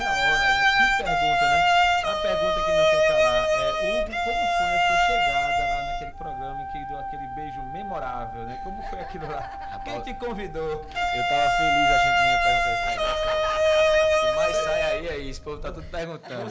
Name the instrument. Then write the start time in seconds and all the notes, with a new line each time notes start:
violin
0.00 G5
1.05 F5
2.03 D#5
4.11 F5
6.12 G5
10.95 F5
12.97 D#5